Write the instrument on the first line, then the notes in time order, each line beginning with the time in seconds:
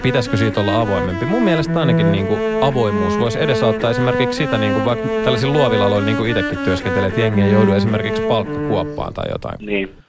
cello
0.00 B3
0.26 C#4
0.54 D#4
0.82 B3
1.10 E4
1.66 E3
2.17 A3
2.72 G#3
3.26 A3
3.82 B3
4.37 C4
4.89 A3
5.42 B3
5.96 C#4
6.27 D4
6.54 C#4
6.81 B3
7.10 A3
7.32 G3
7.90 A3
8.43 D3